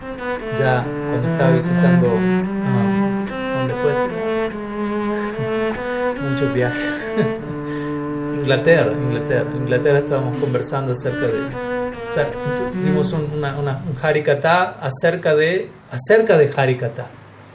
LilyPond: \new Staff \with { instrumentName = "cello" } { \time 4/4 \tempo 4 = 146 c'8 b8 a4 d4 e4 | f4 fis4 g2 | c'4 b4 a4 gis4~ | gis4 a4 b4 cis'4 |
d'4 a4 d2~ | d1~ | d2. d'8 cis'8 | b4 ais4 b4 fis4 | }